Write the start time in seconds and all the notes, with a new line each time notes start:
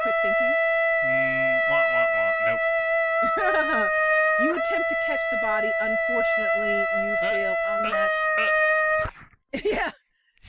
0.00 E5
3.39 D#5
4.55 E5
7.90 D#5